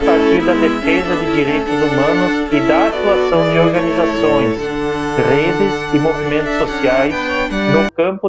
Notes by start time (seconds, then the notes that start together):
0.00 A3 C#4 E4 A4
0.40 G#3 B3 E5
0.81 A3 C#4 A4
1.04 B3 D4
1.23 C#4 E4
1.45 A3 C#4
1.65 D4 F#5
2.47 C#4 E4 E5
2.91 B3 F#4 D5
3.33 E3 E4 G#4
3.74 A3 A4 C#5
4.17 A2
4.56 D3 D4 F#5
6.25 D4
6.44 E5
6.67 C#4 F#5
7.09 B3 B4 G5
7.27 C#5
7.50 G3 D5 F#5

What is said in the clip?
partir da defesa de direitos humanos e da atuação de organizações, redes e movimentos sociais no campo